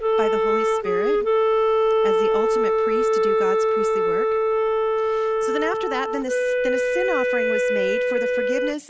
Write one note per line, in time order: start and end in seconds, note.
0.00 0.82 A4
0.82 1.23 G#4
1.23 6.23 A4
6.26 8.73 B4